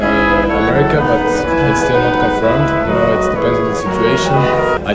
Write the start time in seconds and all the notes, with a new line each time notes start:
0.00 C#4 E4 G#4 E5
0.25 B3
0.47 A3 C#5 F#5
0.71 F#3 A4
0.96 B3 D#4 B4
1.43 E3 E4 G#5
1.91 B3 D#4 F#5
2.39 G#3 E4 E5
2.86 F#3 F#4 D#5
3.33 E3 G#4 C#5
3.84 F#3 F#4 A#4
4.31 B3 B4 D#5
4.56 A#4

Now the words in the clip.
uh, America, but it's still not confirmed. You know, it depends on the situation. I